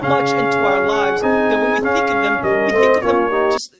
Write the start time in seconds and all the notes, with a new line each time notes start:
0.00 C#3 C#4 G#4 F5
0.61 C#4
0.91 F#5
1.21 C4 D#4 G#5
1.81 C#4 F5
2.42 G3 A#4 D#5
2.71 A3 C4 C5
3.01 A#3 C#4 F4 C#5
3.29 D#4 G4